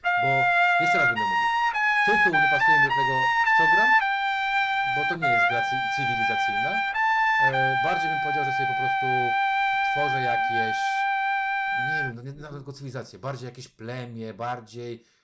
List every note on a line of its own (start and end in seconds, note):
0.04 1.15 F5
1.15 1.73 A#5
1.73 2.31 G#5
2.32 2.60 G5
2.60 2.88 A5
2.89 3.45 A#5
3.45 4.00 A5
4.00 5.16 G5
5.21 5.49 F5
5.49 6.93 G5
6.94 7.52 A5
7.52 12.14 G5